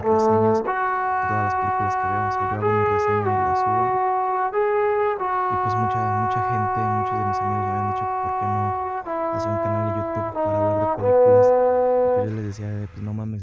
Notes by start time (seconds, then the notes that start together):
0.00 A3
0.66 F#4
2.60 G#4
3.24 F#4
4.52 G#4
5.19 F#4
9.05 E4
10.33 D#4
10.98 B3